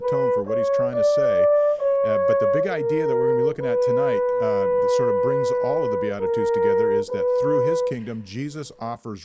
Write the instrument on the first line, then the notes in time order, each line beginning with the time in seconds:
horn
0.00 B4
0.46 C#5
0.92 D5
1.78 C#5
2.67 A#4
3.59 B4
6.18 A#4
7.08 B4